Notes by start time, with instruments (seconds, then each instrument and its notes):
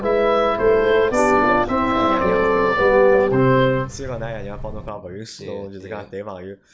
0.00 tuba G#3, trombone E4, horn B4, oboe E5
0.58 tuba A3, horn A4, oboe C5
1.10 tuba B3, trombone D4, horn G4, oboe D5
1.41 horn F4
1.67 trombone C4, tuba C4, horn E4, oboe E5
2.20 tuba F#3, horn A4, oboe D5
2.75 tuba G3, trombone B3, horn G4
3.31 tuba C3, trombone C4, oboe C5